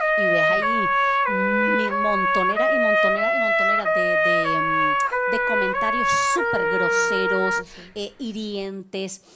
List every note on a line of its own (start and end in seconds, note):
0.00 0.62 D#5
0.62 1.25 C#5
1.25 1.89 B4
1.89 2.53 C#5
2.55 3.17 D#5
3.17 3.81 E5
3.84 4.44 D#5
4.44 5.08 C#5
5.11 5.73 B4
5.73 6.37 C#5
6.37 7.65 A#4